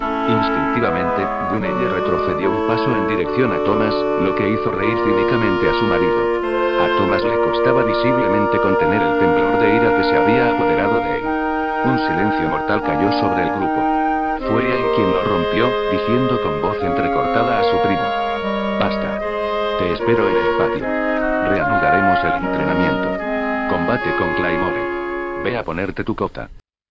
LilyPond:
<<
  \new Staff \with { instrumentName = "flute" } { \time 4/4 \tempo 4 = 75 a'4 b'8 cis''8 d''4 cis''4 | d''1 | c''4 d''2 f''4~ | f''2 g''2 |
gis''4 g''4 dis''2~ | dis''4 f''2 dis''4~ | dis''4 cis''4 dis''4 f''4 | dis''2 cis''2 | }
  \new Staff \with { instrumentName = "oboe" } { \time 4/4 e'2 a'2~ | a'2 ais'2 | c''4 ais'2.~ | ais'1~ |
ais'2 c''2~ | c''4 cis''2. | c''4 ais'4 gis'8 fis'8 f'4 | ais'4 gis'2. | }
  \new Staff \with { instrumentName = "clarinet" } { \time 4/4 cis'4 b4 fis'4 e'4 | fis'2 f'2~ | f'2. d'4~ | d'2 dis'2 |
ais4 dis'4 g'4 gis'4~ | gis'2 ais'2 | gis'4 f'4 dis'4 cis'4~ | cis'4 c'4 f'2 | }
  \new Staff \with { instrumentName = "bassoon" } { \time 4/4 a4 gis4 fis8 gis8 a4 | d2 ais,4 ais4 | a4 ais2.~ | ais2 dis'2 |
d'4 dis'4 c'8 ais8 gis4~ | gis4 cis'8 c'8 ais8 gis8 g4 | gis4 ais4 c'4 cis'4 | fis4 gis4 cis2 | }
>>